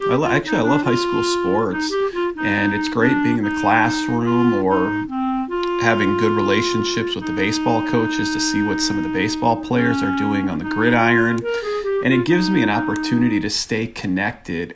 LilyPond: \new Staff \with { instrumentName = "clarinet" } { \time 4/4 \tempo 4 = 142 g'8 f'8 dis'8 d'8 f'2 | dis'8 g'8 f'8 dis'4. d'4 | dis'2 f'4 dis'4 | c'4 f'2.~ |
f'4 dis'2.~ | dis'2. cis'4~ | cis'4 dis'4 f'4 ais'8 gis'8 | g'8 f'8 dis'2. | }